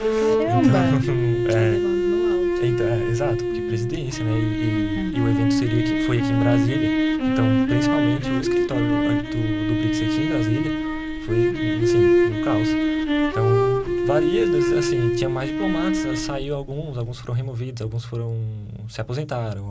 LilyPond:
\new Staff \with { instrumentName = "viola" } { \time 4/4 \tempo 4 = 117 a4 c'4 f'2~ | f'1 | dis'2 cis'4 dis'4 | cis'4 dis'4 c'4 d'4 |
c'8 f'8 d'4 dis'2~ | dis'2 f'8 dis'8 f'4 | dis'4. d'8 g'4 f'4~ | f'2 dis'2 | }